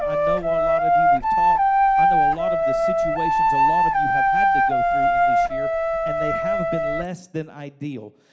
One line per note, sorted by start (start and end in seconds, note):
0.00 0.39 D5
0.42 0.79 E5
0.79 1.18 F5
1.22 1.57 A5
1.57 2.35 G5
2.37 3.15 E5
3.15 3.93 A5
3.93 4.70 G5
4.70 5.48 F5
5.48 7.04 E5